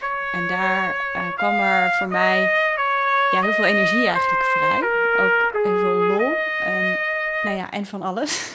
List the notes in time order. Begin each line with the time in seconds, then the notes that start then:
0.01 C#5
1.37 F5
2.10 D#5
2.77 C#5
3.42 D#5
4.14 C5
4.82 A#4
5.54 G#4
6.18 D#5